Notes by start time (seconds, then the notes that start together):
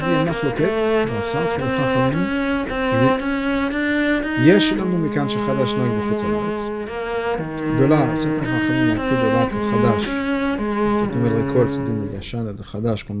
0.00 C4
0.28 A#3
0.59 A3
1.07 A#3
1.59 C4
2.12 C#4
2.69 C4
3.20 C#4
3.71 D4
4.23 D#4
4.78 G#3
6.87 A#3
7.38 D#3
8.44 D#4
8.97 C4
9.51 G#3
10.06 C#4
10.58 G#3
11.08 C#3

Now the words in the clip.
dit, il y a une machloket dans ça entre les Chachamim juifs. Yesh lamnu mikan shechadash noig bechutz alaretz. De là, certains Chachamim ont appris de là que Chadash, donc cette nouvelle récolte, c'est d'une de Yashan et de Chadash, qu'on ne